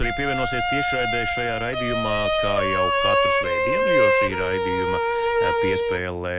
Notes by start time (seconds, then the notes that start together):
0.02 F5
1.72 D#5
2.58 C#5
3.43 C5
4.30 A#4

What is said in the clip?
arī pievienosies tiešraidē šajā raidījumā, kā jau katru svētdienu, jo šī raidījuma eh, piespēlē